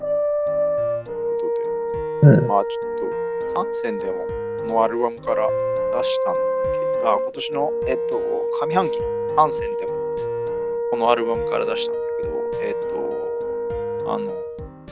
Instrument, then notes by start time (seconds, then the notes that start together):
horn
0.00 D5
1.06 A#4
5.23 C5
7.33 A#4